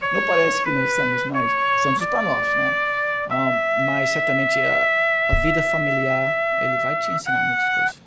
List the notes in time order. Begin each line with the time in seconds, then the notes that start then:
0.01 C#5
0.65 B4
1.33 C#5
1.99 D5
3.29 E5
7.25 F#5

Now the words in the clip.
Não parece que nós somos mais santos para nós, né? Um, mas certamente a, a vida familiar, ele vai te ensinar muitas coisas.